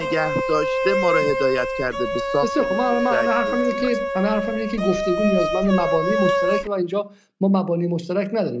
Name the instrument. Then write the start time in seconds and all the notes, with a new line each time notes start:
violin
0.00 C5
1.91 C#5
4.77 D#5
5.68 C#5